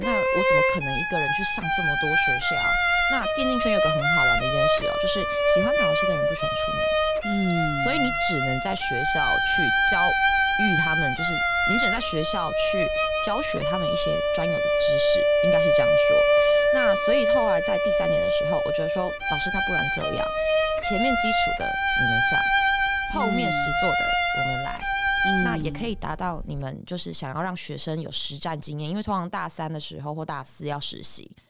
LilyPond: \new Staff \with { instrumentName = "violin" } { \time 4/4 \tempo 4 = 75 c''4 gis''4 g''4 f''4 | dis''4 f''8 dis''8 d''2 | dis''4 f''2 g''4~ | g''2 f''4 dis''4~ |
dis''4 d''2.~ | d''1 | g''4 dis''4 f''4 g''4~ | g''4 f''2 g''4 | }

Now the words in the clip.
那我怎么可能一个人去上这么多学校？那电竞圈有个很好玩的一件事哦，就是喜欢打游戏的人不喜欢出门，嗯，所以你只能在学校去教育他们，就是你只能在学校去教学他们一些专有的知识，应该是这样说。那所以后来在第三年的时候，我觉得说，老师，那不然这样，前面基础的你们上，后面实做的我们来。嗯嗯，那也可以达到你们就是想要让学生有实战经验，因为通常大三的时候或大四要实习。